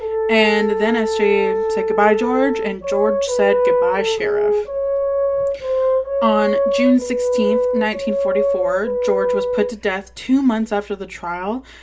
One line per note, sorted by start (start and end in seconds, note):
0.00 2.79 A4
2.81 3.27 C#5
3.27 3.95 B4
3.95 4.18 A4
4.18 4.64 G#4
4.65 5.58 C#5
5.60 6.04 C5
6.04 6.97 C#5
6.98 7.91 B4
7.92 8.83 C#5
8.83 9.76 B4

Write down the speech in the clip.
And then SJ said, Goodbye, George. And George said, Goodbye, Sheriff. On June 16th, 1944, George was put to death two months after the trial,